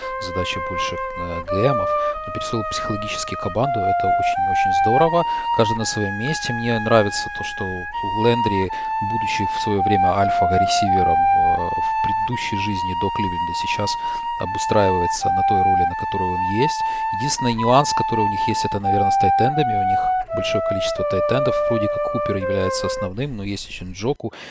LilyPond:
\new Staff \with { instrumentName = "flute" } { \time 4/4 \tempo 4 = 83 c''2 d''4 dis''4~ | dis''4 f''4 g''4 ais''4 | gis''2. ais''4 | a''4. g''8 f''4 g''4 |
a''4 ais''2. | a''4 g''4 a''2 | ais''16 b''16 a''4. g''4 fis''4 | e''4 d''2 c''4 | }